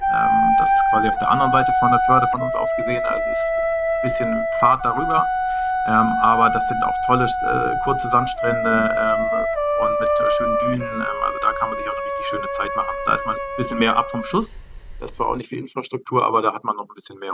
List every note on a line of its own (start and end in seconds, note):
0.00 1.15 G5
1.15 2.35 F#5
2.36 4.76 E5
4.77 8.36 F#5
8.36 9.55 E5
9.55 10.75 D5
10.78 14.38 C#5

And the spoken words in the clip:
Ähm, das ist quasi auf der anderen Seite von der Förde von uns aus gesehen. Also ist ein bisschen Fahrt darüber. Ähm, aber das sind auch tolle äh, kurze Sandstrände ähm, und mit schönen Dünen. Ähm, also da kann man sich auch eine richtig schöne Zeit machen. Da ist man ein bisschen mehr ab vom Schuss. Das ist zwar auch nicht viel Infrastruktur, aber da hat man noch ein bisschen mehr